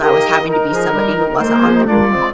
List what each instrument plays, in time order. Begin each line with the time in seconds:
0.00 bassoon D#3, trombone A#3, saxophone G4, oboe D#5
0.46 trombone D#4, saxophone A#4, oboe A#4
0.70 bassoon F3, saxophone G#4
0.92 bassoon G3, saxophone A#4
1.17 bassoon D#3
1.39 bassoon G#3, oboe C5
1.60 bassoon F3, trombone F4, saxophone G#4
1.74 trombone D#4, saxophone G4
1.85 bassoon A#3, trombone D4, saxophone F4, oboe D5
2.09 bassoon G#3, trombone C4